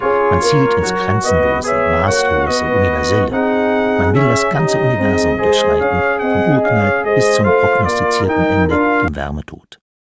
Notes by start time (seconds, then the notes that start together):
0.00 C#4 F4 G#4 C#5
0.41 A#3 A#4
0.81 F#3 F#4
1.23 B3 B4 D#5
1.63 G#4 C#5 E5
2.06 A#3 F#4 F#5
2.46 B3 B4 D#5
3.30 C4 D#4 G#4 F#5
4.12 C#4 E5
4.54 D#4 G4 D#5
4.98 C4 G#4
5.37 G#3 G#4 C5
5.77 C#4 C#5 F5
6.18 C4 D#5 F#5
6.62 C#4 F5
6.80 C#5
7.04 G#3 C5 D#5
7.44 A3 F4 F5
7.84 A#3 A#4 D5
8.26 D#4 G5
8.69 D4 F4 F5